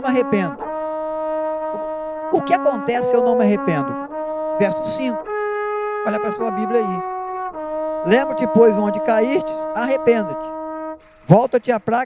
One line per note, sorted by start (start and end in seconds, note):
0.00 0.58 C#4
0.64 2.35 D#4
2.35 2.93 C#4
2.94 3.51 B3
3.51 4.09 C#4
4.09 5.24 D#4
5.26 6.38 G#4
6.38 7.53 F#4
7.53 10.99 D#4